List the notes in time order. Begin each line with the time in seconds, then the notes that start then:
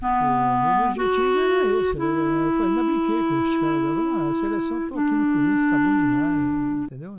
0.01 B3
0.96 F#4
1.97 E4
4.92 D4